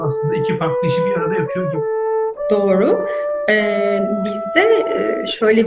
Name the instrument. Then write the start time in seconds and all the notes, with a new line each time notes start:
horn
0.00 A4
0.59 B4
1.17 A4
1.46 C#5
1.74 A4
2.36 D5
3.57 E5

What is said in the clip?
aslında. iki farklı işi bir arada yapıyor gibi. Doğru. Ee, bizde e, şöyle